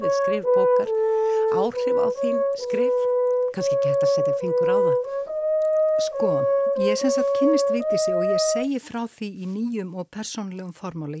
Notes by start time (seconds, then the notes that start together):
0.00 C#5
0.43 B4
0.84 A4
1.73 B4
2.14 C#5
2.59 B4
3.54 C#5
4.39 B4
5.03 C#5
5.26 D#5
6.11 C#5
6.75 C5
6.96 C#5
7.79 D#5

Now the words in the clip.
við skrif bókar, áhrif á þín skrif, kannski hægt að setja fingur á það. Sko, ég sem sagt kynnist Vítísi og ég segi frá því í nýjum og persónlegum formála.